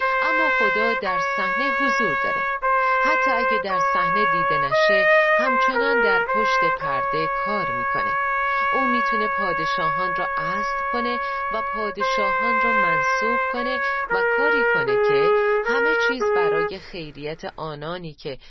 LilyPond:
\new Staff \with { instrumentName = "trumpet" } { \time 4/4 \tempo 4 = 115 c''2 cis''2~ | cis''4 c''2 cis''4~ | cis''4 dis''4. c''8 ais'4 | c''4 cis''2.~ |
cis''1~ | cis''2. c''4~ | c''2 cis''4 ais'4~ | ais'8 gis'4. ais'4 gis'4 | }